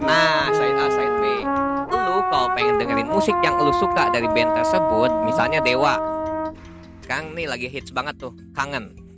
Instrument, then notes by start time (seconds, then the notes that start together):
trombone
0.00 D#4
0.46 G#4
1.41 C#4
1.89 F#4
2.59 G#4
2.83 C#4
3.06 D#4
3.28 F4
4.20 D#4